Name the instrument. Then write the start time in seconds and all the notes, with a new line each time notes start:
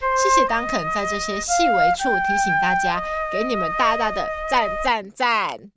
flute
0.01 C5
0.48 D#5
1.47 F5
1.98 G5
2.93 D#5